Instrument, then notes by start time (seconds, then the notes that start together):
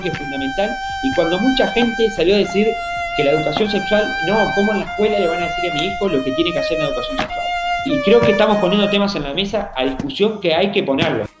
violin
0.00 G5
2.42 F5
3.64 G5
4.86 F5
6.07 D#5
7.29 F5
7.89 D5
8.49 D#5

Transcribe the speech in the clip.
que es fundamental y cuando mucha gente salió a decir que la educación sexual, no, ¿cómo en la escuela le van a decir a mi hijo lo que tiene que hacer en la educación sexual? Y creo que estamos poniendo temas en la mesa a discusión que hay que ponerlo.